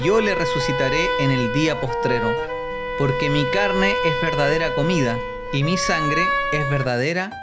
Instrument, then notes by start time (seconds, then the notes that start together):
oboe
0.00 B4
1.87 A#4
2.47 B4
5.60 C#5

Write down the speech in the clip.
yo le resucitaré en el día postrero porque mi carne es verdadera comida y mi sangre es verdadera